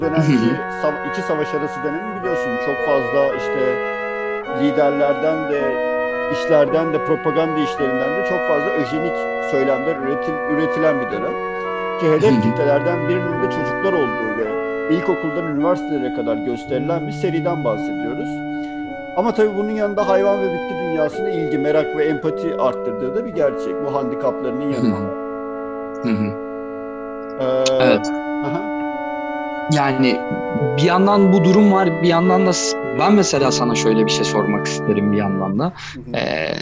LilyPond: <<
  \new Staff \with { instrumentName = "trumpet" } { \time 4/4 \tempo 4 = 54 cis''2 dis''4 e''4 | fis''4 dis''4 cis''4 dis''4 | e''4 d''4 cis''4 b'4 | d''4 e''4 fis''2~ |
fis''2 g''4 fis''4 | e''1~ | e''4 fis''2. | e''2 d''2 | }
  \new Staff \with { instrumentName = "horn" } { \time 4/4 ais'2 b'2 | cis''4 b'4. ais'8 b'4 | cis''4 b'4 ais'4 fis'4~ | fis'4 a'2.~ |
a'2 b'4 fis'4 | b'4 a'2.~ | a'2. b'4~ | b'4 a'8 g'8 fis'2 | }
  \new Staff \with { instrumentName = "trombone" } { \time 4/4 fis'2. gis'4 | cis'4 dis'8 e'8 fis'2~ | fis'2~ fis'8 e'8 d'4~ | d'4 cis'4 d'2~ |
d'1~ | d'4 cis'2.~ | cis'4 d'2.~ | d'4 cis'4 a2 | }
  \new Staff \with { instrumentName = "tuba" } { \time 4/4 fis2 b8 ais8 gis4 | ais4 b4 fis4 b4 | ais4 b4 fis4 b,4 | b4 a4 d'4 d4 |
d'4 cis'4 b4 a4 | g4 a2.~ | a4 d'4 cis'4 b8 a8 | g4 a4 d2 | }
>>